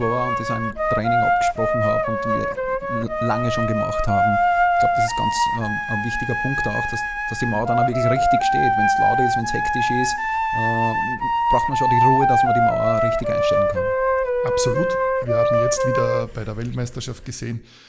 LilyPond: \new Staff \with { instrumentName = "flute" } { \time 4/4 \tempo 4 = 118 cis''4. dis''8 f''4 dis''4 | cis''4 c''8 cis''8 dis''2 | f''2 ais''4 gis''4~ | gis''2. f''8 e''8 |
f''8 g''2 gis''4. | a''2 ais''4 a''4 | g''8 f''8 e''4 d''4 c''4 | b'4 c''4 d''4 c''4 | }